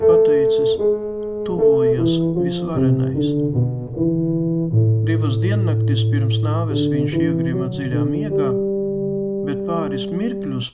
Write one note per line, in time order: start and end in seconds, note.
0.00 0.78 A3
0.78 1.56 G#3
1.58 1.97 A3
1.97 2.34 E3
2.34 2.74 F3
2.75 3.14 C3
3.14 3.53 D3
3.53 3.93 B2
3.96 4.72 E3
4.72 6.69 A2
6.71 7.11 D3
7.12 7.51 E3
7.51 7.91 F#3
7.91 8.29 D3
8.29 10.63 G3